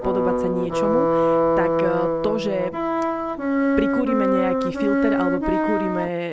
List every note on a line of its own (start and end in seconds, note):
0.00 0.67 B2
0.69 2.71 E3
2.72 3.38 E4
3.38 4.04 C#4
4.04 4.72 C4
4.73 5.40 C#4
5.40 6.08 D#4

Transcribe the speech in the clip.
podobať sa niečomu, tak e, to, že prikúrime nejaký filter alebo prikúrime,